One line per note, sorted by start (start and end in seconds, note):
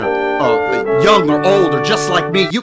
0.00 0.43 A#3
0.00 0.84 D4
0.00 0.42 G4
0.00 0.42 G5
0.42 0.64 A3
0.42 2.50 A4
0.42 0.84 F5
0.66 0.86 G3
0.85 1.27 A3
0.85 1.28 C#4
0.85 1.27 E5
1.27 2.50 D3
1.27 2.32 F#4
1.27 2.32 D5
2.32 2.50 G4
2.32 2.50 E5